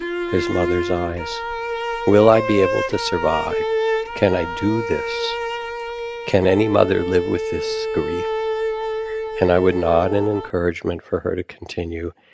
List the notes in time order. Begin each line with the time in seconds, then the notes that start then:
0.00 F4
1.17 A#4
2.32 C5
2.91 A#4
3.50 A4
4.05 A#4
6.42 A4